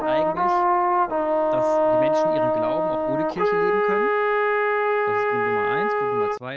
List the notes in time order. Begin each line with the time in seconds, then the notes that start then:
0.00 D#4
0.35 F4
1.09 D#4
3.39 G#4